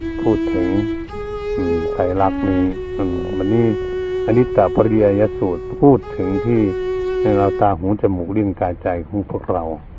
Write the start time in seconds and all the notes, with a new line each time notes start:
0.00 E4
1.08 G#4
2.17 C#4
2.72 F#4
6.02 G#4
6.56 F#4